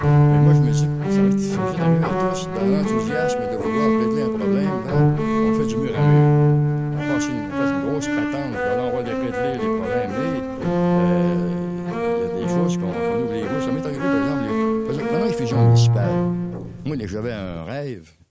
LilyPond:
\new Staff \with { instrumentName = "double bass" } { \time 4/4 \tempo 4 = 116 d2 g4 fis8 e8 | fis4 g8 a8 b4 a4~ | a8 g8 fis8 d8 a4. d8~ | d4. d'4 cis'4 d'8~ |
d'8 b4 c'8 b8 a8 b8 c'8~ | c'8 f2~ f8 ais4 | f4 ais4 c'4 cis'4 | a4 ais4 ais,4 f4 | }